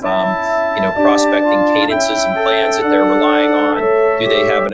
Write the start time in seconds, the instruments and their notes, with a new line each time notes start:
0.00 tuba C#4, trombone E4, horn E5, trumpet A5
0.95 tuba D4, trombone G4, horn D5
1.43 trombone F4
1.88 tuba C#4, trombone E4, horn E5, trumpet G5
2.35 trombone A4
2.81 tuba D4, horn D5, trumpet F#5
3.76 tuba A3, horn C#5, trumpet E5
4.24 trombone G4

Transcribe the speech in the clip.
um, you know prospecting cadences and plans that they're relying on do they have an